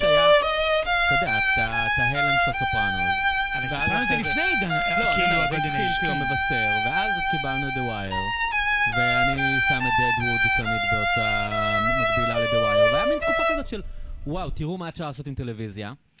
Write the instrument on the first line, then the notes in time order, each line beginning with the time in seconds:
violin
0.00 D5
0.42 D#5
0.85 F5
1.26 G5
1.71 G#5
2.14 F5
2.53 G5
3.79 G#5
4.23 G5
4.69 F5
5.51 G5
8.10 A#5
8.51 G#5
8.92 F5
9.37 G5
9.80 A5
10.19 G5
10.64 F5
11.50 E5
12.33 D5
13.21 E5